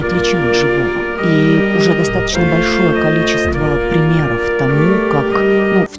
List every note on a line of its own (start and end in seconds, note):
0.00 1.17 A#3
0.00 1.15 F4
0.00 2.31 A#4
0.00 1.16 D5
1.15 2.34 G3
1.15 2.33 G4
1.15 2.34 D#5
2.31 3.52 A3
2.31 4.71 F4
2.31 3.49 C5
2.31 2.93 F5
2.94 3.53 D#5
3.52 4.69 A#3
3.52 5.86 A#4
3.52 5.30 D5
4.70 5.29 A3
4.70 5.86 G4
5.30 5.86 G3
5.30 5.86 D#5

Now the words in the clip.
отличим от живого. И уже достаточно большое количество примеров тому, как, ну, в